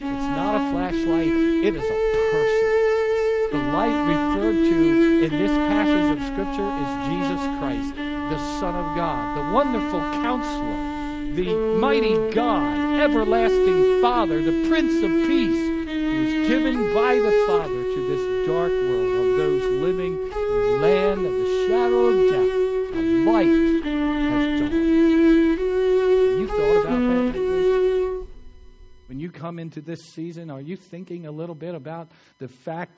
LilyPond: \new Staff \with { instrumentName = "viola" } { \time 4/4 \tempo 4 = 68 cis'4 e'4 a'2 | d'4 e'4 d'4 cis'4~ | cis'4 d'2.~ | d'4 a4 d'4 fis'4 |
e'2 dis'4 gis'4 | fis'2. gis'4 | fis'2 e'4 d'4 | e'4 fis'4 gis'8 b8 fis'4 | }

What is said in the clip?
It's not a flashlight. It is a person. The light referred to in this passage of Scripture is Jesus Christ, the Son of God, the wonderful counselor, the mighty God, everlasting Father, the Prince of Peace, who was given by the Father to this dark world, on those living in a land of the shadow of death. A light has dawned. Have you thought about that lately? When you come into this season, are you thinking a little bit about the fact